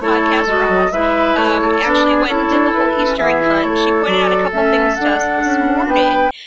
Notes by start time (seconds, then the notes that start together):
0.00 A3 E4 A4 C#5
0.46 G#3 F#4 D#5
0.68 F#3
0.91 G#3 E4 B4 E5
1.35 A3 C#5
1.61 A4
1.81 B3 D4 D5
2.08 G#4
2.24 C#4 E4 A4 C#5
2.49 D4
2.72 E4 B4
2.94 D4
3.06 C#4
3.17 E3 B3 G#4 E5
3.41 E4
3.62 A3 A4 C#5
4.03 F#3 F#4 D5
4.52 A3 C#4 E5
4.95 D4 F#5
5.44 C#4
5.86 B3 B4 G5